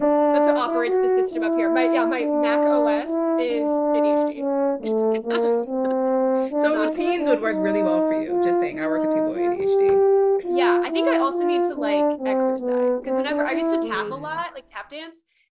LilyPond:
\new Staff \with { instrumentName = "horn" } { \time 4/4 \tempo 4 = 138 d'4. e'8 fis'4 e'4~ | e'4 d'2 e'4 | d'2 cis'4 a4 | ais4 c'2 d'8 dis'8 |
f'8 d'8 dis'2 f'4 | dis'4. f'8 g'2 | f'4 e'4 f'4 d'4 | c'4 b4 c'8 d'8 e'4 | }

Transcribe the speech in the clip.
That's what operates the system up here. My yeah, my Mac OS is ADHD. So Not- routines would work really well for you. Just saying, I work with people with ADHD. Yeah, I think I also need to like exercise because whenever I used to tap a Mm. lot, like tap dance,